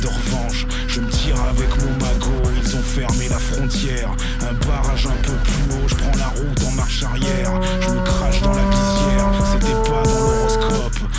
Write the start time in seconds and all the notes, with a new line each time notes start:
0.00 B3
7.20 F#3
8.39 G3
9.60 A3